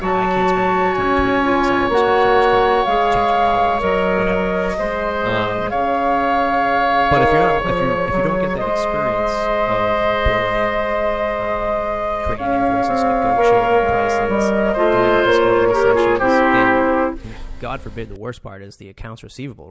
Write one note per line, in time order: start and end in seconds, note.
0.00 0.96 F#3
0.00 1.42 F#4
0.00 4.76 C#5
0.00 0.93 A5
0.93 1.88 C#4
0.93 1.88 G#5
1.42 1.90 F4
1.88 2.84 A#3
1.88 2.86 F#4
1.88 2.85 F#5
2.85 3.82 G#3
2.85 3.79 G#4
2.85 3.80 F5
3.79 4.77 F#3
3.79 4.74 A#4
3.79 5.69 D#5
4.74 5.72 G#3
4.74 13.31 G#4
4.74 5.70 C5
5.69 7.13 C#3
5.69 8.56 C#5
5.69 7.60 F5
7.13 7.61 D#3
7.62 8.10 F3
7.62 8.56 C#5
8.11 8.59 F#3
8.56 12.38 G#3
8.56 12.36 C5
8.56 12.37 D#5
12.36 12.86 C#4
12.36 14.73 C#5
12.36 14.29 F5
12.86 13.34 C4
13.35 13.81 A#3
13.35 14.76 A#4
13.81 14.28 G#3
14.28 14.75 G3
14.28 15.24 D#5
14.73 15.24 A3
14.73 15.71 F4
14.73 15.68 C5
15.24 16.20 A#3
15.24 16.19 C#5
15.69 15.94 G4
15.69 15.93 A#4
15.94 16.18 F4
15.94 16.19 G#4
16.19 17.15 C4
16.19 17.16 E4
16.19 17.14 G4
16.19 17.14 C5